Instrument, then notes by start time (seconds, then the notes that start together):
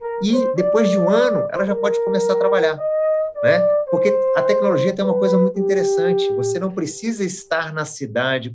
horn
0.00 A#4
0.32 C5
0.56 D5
1.53 C5
1.67 A#4
2.77 D#5
3.35 D5
3.87 C5
5.00 B4
5.55 G4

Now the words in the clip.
e depois de um ano, ela já pode começar a trabalhar. Né? Porque a tecnologia tem uma coisa muito interessante, você não precisa estar na cidade que